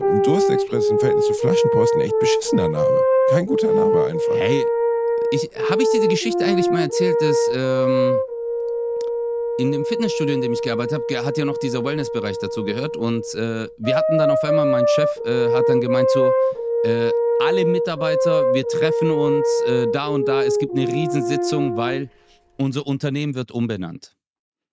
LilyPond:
\new Staff \with { instrumentName = "horn" } { \time 4/4 \tempo 4 = 87 g'4 gis'4 ais'4 a'8 ais'8 | c''4 a'4 ais'2 | a'4 f'4 ais'4 c''4 | ais'1~ |
ais'1 | dis''4 d''4 ais'4 c''4 | ais'2 c''4 ais'4~ | ais'4 gis'4 f'2 | }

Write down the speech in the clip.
Und Durstexpress im Verhältnis zu Flaschenposten echt beschissener Name. Kein guter Name einfach. Hey, ich, habe ich dir die Geschichte eigentlich mal erzählt, dass ähm, in dem Fitnessstudio, in dem ich gearbeitet habe, hat ja noch dieser Wellnessbereich dazu gehört. Und äh, wir hatten dann auf einmal, mein Chef äh, hat dann gemeint so, äh, alle Mitarbeiter, wir treffen uns äh, da und da, es gibt eine Riesensitzung, weil unser Unternehmen wird umbenannt.